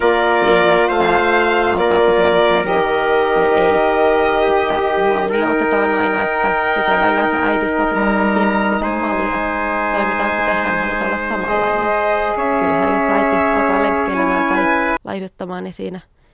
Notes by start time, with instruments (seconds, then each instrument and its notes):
0.00 bassoon A#3, saxophone F4, trumpet A#4, violin D5
0.87 bassoon A3, trumpet C5, violin F5
1.76 bassoon A#3, trumpet A#4, violin D5
2.64 bassoon D#3, saxophone G4, violin D#5
4.42 trumpet G4
5.29 saxophone D#4, trumpet A#4, violin G5
6.17 bassoon D#4
7.94 bassoon G3, violin A#5
8.80 bassoon G#3, trumpet C5, violin G#5
11.45 saxophone G#4, violin D#5
12.35 bassoon C#4, trumpet C#5, violin E5
14.11 saxophone E4, violin G#5
14.55 trumpet B4